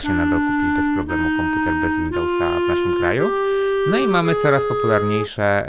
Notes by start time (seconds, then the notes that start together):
0.02 D4
1.06 D#4
2.10 F4
3.16 G4
4.21 G#4